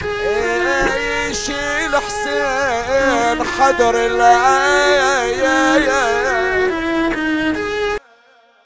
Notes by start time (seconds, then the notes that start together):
0.01 G#4
0.42 F4
0.88 A#4
1.30 G#4
2.99 C#4
3.22 D#4
3.45 F4
3.88 F#4
5.39 D#4
5.83 G#4
6.26 F#4
6.69 E4
7.14 D#4
7.54 G#4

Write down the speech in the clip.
يشيل حسين حضر العيا